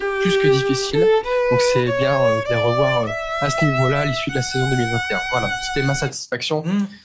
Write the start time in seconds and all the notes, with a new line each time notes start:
0.00 G4
0.93 A4
1.24 B4
1.86 C#5
2.45 D5
3.06 E5
4.28 F#5